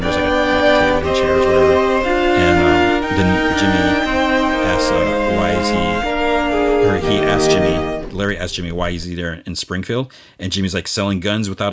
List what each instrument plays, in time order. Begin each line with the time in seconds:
0.00 cello B3, viola D4, violin D5 G5
1.00 cello C4, viola G4, violin C5 D#5
2.03 cello D4, viola F4, violin F5
2.54 violin A#4
3.01 viola D#4, cello D#4, violin G5
3.53 cello D4
4.04 cello C4, violin C5
4.51 cello A#3
5.02 cello G#3, violin F5
6.03 cello A#3, viola D4, violin A#4
6.51 violin G#4
7.00 cello D#3, viola A#3, violin G4 D#5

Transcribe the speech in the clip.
There's like a like a table and chairs, whatever. And um, then Jimmy asks, uh, "Why is he?" Or he asked Jimmy. Larry asked Jimmy why is he there in Springfield, and Jimmy's like selling guns without